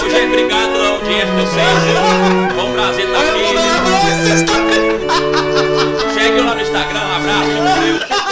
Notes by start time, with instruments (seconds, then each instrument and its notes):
0.00 cello B3, viola D#4, violin F#4 B4
0.49 cello A#3, viola C#4, violin C#5
0.98 cello G#3, viola G#4, violin B4 D#5
1.22 cello F#3
1.50 cello E3, violin C#5
1.99 cello F#3, viola F#4, violin A#4
2.46 cello B2, violin B4 D#5
3.01 cello B3
3.27 cello A3
3.48 cello G#3, viola B3, violin E5
3.76 cello F#3
3.99 cello E3, viola E4, violin G5
4.47 cello A3, violin A4 C#5
4.97 cello D3, viola F#4, violin D5
5.99 cello A3, viola C#4, violin E5
6.49 cello D3, viola D4, violin F#5
7.74 viola E4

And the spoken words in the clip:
ô, gente, obrigado pela audiência de vocês, viu? Foi um prazer estar aqui. Segue eu lá no Instagram, um abraço, fica com Deus.